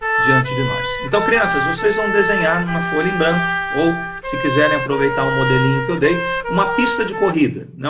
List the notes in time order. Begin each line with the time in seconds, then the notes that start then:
0.01 A4
0.44 B4
1.11 A4
1.33 G4
1.77 A4
2.66 G4
4.23 C5
4.89 A#4
6.02 C5
6.44 A#4
7.12 A4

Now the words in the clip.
diante de nós. Então, crianças, vocês vão desenhar numa folha em branco, ou, se quiserem aproveitar um modelinho que eu dei, uma pista de corrida, né?